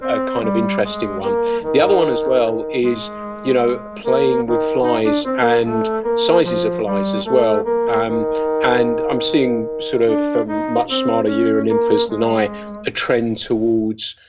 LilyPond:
\new Staff \with { instrumentName = "bassoon" } { \time 4/4 \tempo 4 = 149 c'4 g4 gis4 ais4 | dis2. gis4~ | gis2 ais4 dis4 | dis'8 d'8 c'8 ais8 a4 ais4 |
f4 g4 a4 ais4 | dis1~ | dis4 d'4 dis'4 c'4 | cis'4 ais4 gis2 | }